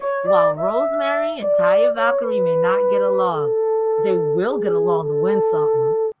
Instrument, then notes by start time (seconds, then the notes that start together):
horn
0.00 C#5
0.26 D5
0.56 E5
1.41 D5
1.96 C#5
2.22 B4
3.31 A4
4.46 G#4
5.02 A4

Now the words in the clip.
While Rosemary and Taya Valkyrie may not get along, they will get along to win something.